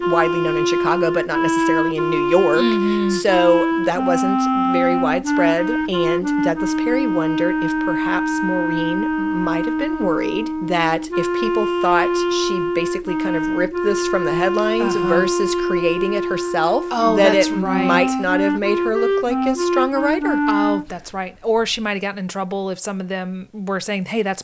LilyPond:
\new Staff \with { instrumentName = "clarinet" } { \time 4/4 \tempo 4 = 92 f'2 e'4 f'4~ | f'4 e'4 c'2 | d'8 dis'8 f'8 d'8 dis'2~ | dis'1~ |
dis'4 f'2. | dis'4 f'2.~ | f'2 dis'4 c'4 | d'8 f'8 g'8 c'8 f'8 dis'8 d'4 | }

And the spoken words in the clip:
widely known in Chicago, but not necessarily in New York. So that wasn't very widespread. And Douglas Perry wondered if perhaps Maureen might have been worried that if people thought she basically kind of ripped this from the headlines versus creating it herself, Uh-huh. Oh, that it right. might not have made her look like as strong a writer. Oh, that's right. Or she might have gotten in trouble if some of them were saying, "Hey, that's